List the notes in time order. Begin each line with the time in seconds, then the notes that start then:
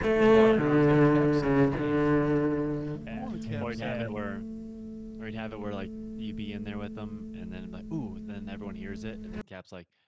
0.03 A3
0.57 D3
1.42 C#3
1.78 D3
2.95 A3